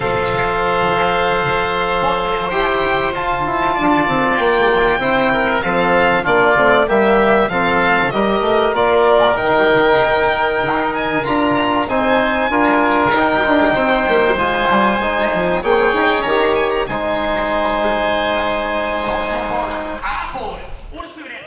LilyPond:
<<
  \new Staff \with { instrumentName = "violin" } { \time 4/4 \tempo 4 = 96 f''1 | g''4 a''2 g''4~ | g''4 f''4 d''4 e''4 | f''4 dis''4 d''4 g''4~ |
g''4. gis''8 ais''4 gis''4~ | gis''4 g''2 gis''4~ | gis''4 g''4 ais''8 gis''16 ais''16 gis''4~ | gis''1 | }
  \new Staff \with { instrumentName = "oboe" } { \time 4/4 c''1~ | c''2 d''2 | c''8 ais'8 a'4 f'4 g'4 | a'4 ais'2.~ |
ais'2. c''4 | ais'2 c''2~ | c''4 cis''2 c''4~ | c''1 | }
  \new Staff \with { instrumentName = "trombone" } { \time 4/4 a'1 | g'4 f'2. | e'4 c'4 d'8 c'8 ais4 | c'4 g'4 f'4 dis'4~ |
dis'2 f'4 dis'4 | f'4 dis'2 f'4 | dis'4 gis'4 g'4 dis'4~ | dis'1 | }
  \new Staff \with { instrumentName = "bassoon" } { \time 4/4 f1 | e'4 f'8 e'8 d'8 c'8 ais4 | c'4 f4 ais8 a8 g4 | f4 g8 a8 ais4 dis4~ |
dis4 dis'4 d'4 c'4 | d'4 dis'8 d'8 c'8 ais8 gis8 g8 | gis8 f8 ais8 dis'8 dis4 gis4~ | gis1 | }
>>